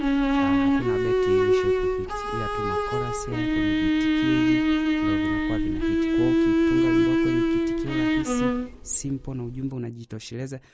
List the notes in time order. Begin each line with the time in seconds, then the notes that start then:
0.00 C#4
0.81 F#4
2.09 G#4
3.32 D#4
5.80 E4
7.88 D#4
8.25 B3